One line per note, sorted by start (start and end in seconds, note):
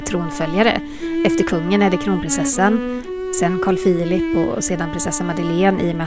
0.00 1.00 D4
1.00 1.50 E4
1.51 2.26 D4
2.26 2.51 C#4
2.52 3.03 B3
3.03 4.01 F#4
4.01 4.52 E4
4.57 6.05 D4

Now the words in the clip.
tronföljare. Efter kungen är det kronprinsessan, sen Carl Philip och sedan prinsessa Madeleine i och med